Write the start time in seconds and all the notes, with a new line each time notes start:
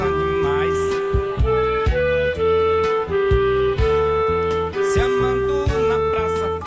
0.00 G4
1.43 A4
1.91 B4
2.36 A4
3.08 G4
3.77 A4
4.73 G4
5.69 A4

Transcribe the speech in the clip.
animais. Se amando na praça